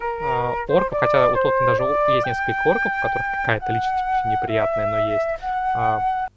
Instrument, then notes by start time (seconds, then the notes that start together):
flute
0.00 A#4
0.68 C5
0.91 D5
1.35 C5
1.78 D5
2.23 G5
3.59 F#5
4.47 E5
5.39 F#5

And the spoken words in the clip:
орков, хотя у Толкина даже есть несколько орков, у которых какая-то личность, пусть и неприятная, но есть, э,